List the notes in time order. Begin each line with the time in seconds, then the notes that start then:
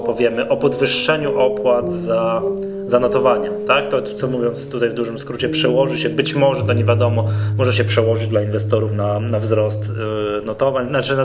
0.00 A#3
0.59 B3
1.20 G#3
1.81 F3
2.38 G3
3.02 G#3
4.20 C#3
5.40 D#3
6.59 G#2